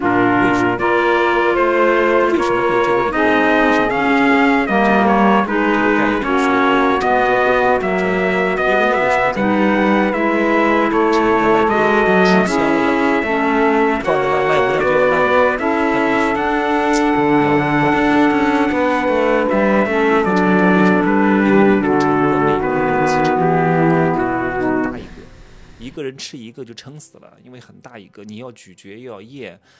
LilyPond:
<<
  \new Staff \with { instrumentName = "trumpet" } { \time 4/4 \tempo 4 = 77 ais'4 d''4 c''4 cis''4 | dis''4 f''4 dis''8 cis''8 b'4 | cis''4 dis''4 e''4 dis''8 e''8 | fis''4 e''4 cis''4 dis''4 |
e''2 fis''4 d''4 | e''4 fis''2.~ | fis''4 e''4 d''4 b'4 | a'4 b'4 g'4 fis'4 | }
  \new Staff \with { instrumentName = "saxophone" } { \time 4/4 f'4 ais'4 c''4 ais'4 | gis'2 ais'4 gis'4 | fis'1 | b'2 a'2 |
gis'4 a'4 cis''4 b'4 | a'1 | b'4. a'2 g'8 | fis'2~ fis'8 e'4 dis'8 | }
  \new Staff \with { instrumentName = "clarinet" } { \time 4/4 d'4 f'2. | dis'4 cis'4 ais4 dis'4 | cis'4 b4 fis4 b4 | dis'4 e'2 fis'8. a16 |
e'4 cis'4 fis'2 | e'4 d'2.~ | d'4. cis'8 d'2~ | d'4 b2. | }
  \new Staff \with { instrumentName = "cello" } { \time 4/4 ais,4 ais4 a4 ais4 | c'4 cis'4 g4 gis4 | ais4 b4 ais4 b4 | g4 gis4 a4 gis8 fis8 |
cis'4 a4 ais4 b4 | cis'4 d'4 d4 d'8 cis'8 | b8 a8 g8 a8 fis4 g4 | d4 dis4 e4 b,4 | }
>>